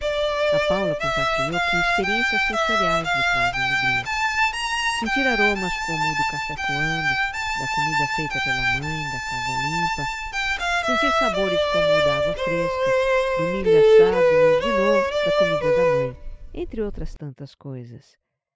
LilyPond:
\new Staff \with { instrumentName = "violin" } { \time 4/4 \tempo 4 = 119 d''2 e''4 f''4 | g''4 e''4 f''4 g''4 | a''4 ais''4 g''4 a''4~ | a''4 g''4. a''4.~ |
a''8 g''4 a''2~ a''8~ | a''8 g''8 f''8 e''4 d''4.~ | d''8 c''2~ c''8 a'4 | b'4 cis''4 d''4 b'4 | }